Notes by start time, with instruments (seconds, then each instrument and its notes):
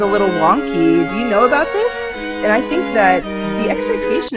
0.00 cello G#3, viola D#4, violin C5 F#5
0.55 cello C#4, viola C#4, violin G#4 F5
1.06 viola G#4, violin C#5
1.35 cello B3
1.61 cello A#3, viola A#4, violin F#5
2.11 cello G#3, viola D#4, violin B4
2.70 viola C#4, violin F5
3.21 cello G3, viola D#4, violin A#4 D#5
3.74 cello G#3, violin B4
4.00 cello B3, violin G#4